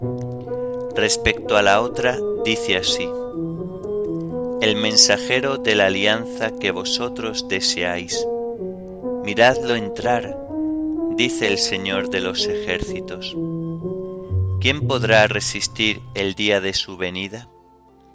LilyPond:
\new Staff \with { instrumentName = "tuba" } { \time 4/4 \tempo 4 = 126 b,4 b4 ais4 b4 | ais8 gis8 ais4 b4 e8 fis8 | gis8 e8 b2.~ | b1~ |
b4 ais4 fis4 b4 | ais4 b8 cis'8 dis'4 e'4 | ais4 b4 gis4 fis4 | e4 fis4 fis,4 b,4 | }